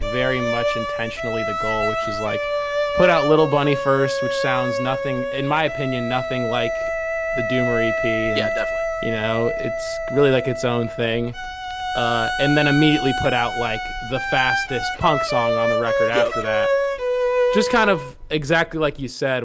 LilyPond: \new Staff \with { instrumentName = "violin" } { \time 4/4 \tempo 4 = 106 d''2 e''2 | d''2 cis''2~ | cis''2 e''2~ | e''1~ |
e''1 | fis''1~ | fis''4 g''4 fis''8 e''8 d''4 | cis''8 d''16 e''16 cis''4 b'2 | }